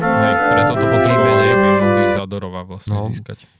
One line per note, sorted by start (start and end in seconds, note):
0.00 0.35 A3
0.00 0.38 C4
0.00 0.74 A4
0.00 0.72 F5
0.35 0.72 B3
0.35 0.75 D4
0.72 1.45 C4
0.72 0.91 E4
0.72 1.08 G4
0.72 1.45 E5
0.91 1.09 F4
1.08 1.80 G4
1.08 1.80 C5
1.46 2.19 G3
1.46 2.19 D5
1.80 2.17 F4
1.80 2.17 B4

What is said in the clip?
hej, preto to potrebovali, výmene. aby mohli Zadorova vlastne no, získať.